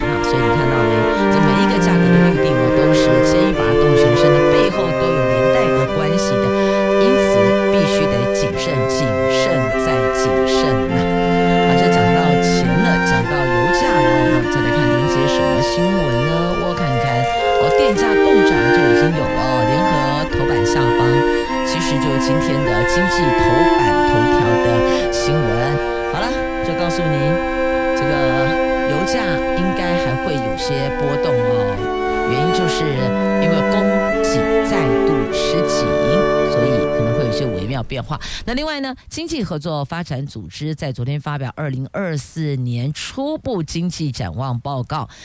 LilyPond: <<
  \new Staff \with { instrumentName = "violin" } { \time 4/4 \tempo 4 = 51 ais'2 c''4 d''4 | dis''4 d''2~ d''16 e''8.~ | e''4~ e''16 f''4. g''8 a''8.~ | a''16 ais''2 f''4 g''8.~ |
g''16 a''4 ais''2 a''8.~ | a''4~ a''16 g''2~ g''8.~ | g''2. fis''4 | e''2 d''2 | }
  \new Staff \with { instrumentName = "violin" } { \time 4/4 f'4 g'2 a'8 b'8 | c''4 b'2~ b'16 c''8.~ | c''16 g'4 a'4. ais'8 c''8.~ | c''16 d''2~ d''8 c''8 ais'8.~ |
ais'16 c''4 ais'4 c''4.~ c''16~ | c''16 d''2 c''4.~ c''16~ | c''2 b'4 fis'4 | b'4 a'8 g'8 fis'2 | }
  \new Staff \with { instrumentName = "viola" } { \time 4/4 d'2 dis'4 f'4 | g'1~ | g'16 c'2. f'8.~ | f'2~ f'16 ais'8 gis'8 g'8 f'16~ |
f'16 dis'4 f'4 c'4 f'8.~ | f'2~ f'16 e'4.~ e'16~ | e'2 d'2~ | d'4 cis'4 a2 | }
  \new Staff \with { instrumentName = "cello" } { \time 4/4 ais8 a8 g8 f8 dis4 d4 | c4 g2~ g16 c8.~ | c16 c'4 f2 f'8 dis'16~ | dis'16 d'8 c'8 ais2 dis'8 d'16~ |
d'16 c'4 d'4 e'4 f'8 e'16~ | e'16 d'8 c'8 ais4 c'4.~ c'16~ | c'2 b4 a4 | g4 a4 d2 | }
>>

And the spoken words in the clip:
那所以你看到没？这每一个价格的预定哦，都是。牵一发而动全身的背后都有连带的关系的，因此必须得谨慎、谨慎再谨慎呐、好，这讲到钱了，讲到油价了哦。那我再来看连接什么新闻呢？我看看哦，电价动涨，这个已经有了哦。联合头版下方，其实就是今天的经济头版头条的新闻。好了，就告诉您，这个油价应该还会有些波动哦。原因就是因为供给再度吃紧，所以可能会有一些微妙变化。那另外呢，经济合作发展组织在昨天发表二零二四年初步经济展望报告，